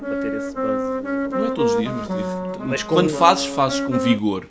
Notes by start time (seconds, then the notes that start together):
0.00 C#4
0.55 C4
1.02 C#4
1.31 C4
1.56 A#3
1.84 G#3
2.08 F#3
2.58 G#3
3.10 C#3
3.67 C#4
3.90 C4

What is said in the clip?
Para ter esse buzz. eh, Não é todos os dias, mas, Mas com- quando fazes, fazes com vigor.